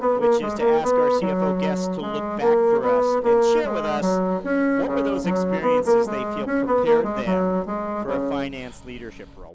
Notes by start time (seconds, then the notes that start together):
0.00 B3
0.19 A#3
0.41 G#3
0.59 A#3
0.82 B3
1.20 F#3
2.00 G#3
2.40 A#3
2.82 B3
3.23 A#3
3.64 G#3
4.01 F#3
4.44 C#4
4.86 C#3
5.23 F#3
5.61 B3
5.85 A#3
6.05 G#3
6.45 C#4
6.66 B3
6.85 A#3
7.03 G#3
7.25 F#3
7.65 G#3
8.06 C#3